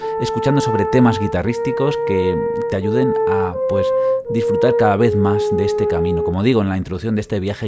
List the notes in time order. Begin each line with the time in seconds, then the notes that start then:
0.00 A4
1.43 A#4
2.80 A4
3.52 C5
4.25 A#4
4.94 G#4